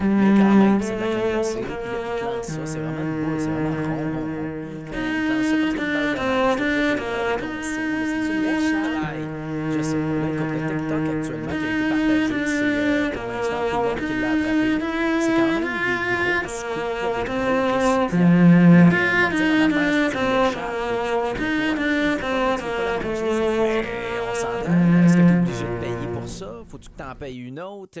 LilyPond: \new Staff \with { instrumentName = "cello" } { \time 4/4 \tempo 4 = 73 g4 a4 ais4 dis4~ | dis2 dis'4 d'8 c'8 | d'8 ais8 dis'2 dis4~ | dis2 dis'4 d'4 |
ais4 dis'4 e'4 f'4 | ais4 c'4 f4 f'8 dis'8 | d'8 c'8 ais4 dis'8 d'8 c'8 ais8 | a4 ais4 f4 ais,4 | }